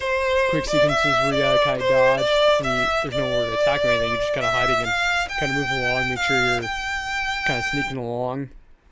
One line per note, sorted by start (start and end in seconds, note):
0.00 0.66 C5
0.67 0.88 D5
0.88 1.31 E5
1.31 1.75 D5
1.79 2.17 C5
2.17 2.61 D5
2.63 3.07 E5
3.11 4.41 D5
4.41 4.84 E5
4.84 5.28 F5
5.28 6.15 G5
6.15 6.60 F5
6.62 7.94 G5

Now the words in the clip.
quick sequences where you gotta kind of dodge. I mean, there's nowhere to attack or anything. You're just kind of hiding and kind of moving along. Make sure you're kind of sneaking along